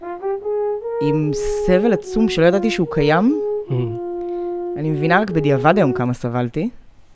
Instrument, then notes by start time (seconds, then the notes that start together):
horn
0.01 F4
0.20 G4
0.41 G#4
0.81 A#4
1.22 G#4
2.03 F#4
2.41 F4
2.85 A#4
3.25 G#4
3.66 F4
4.84 F#4
5.27 G#4
5.66 F#4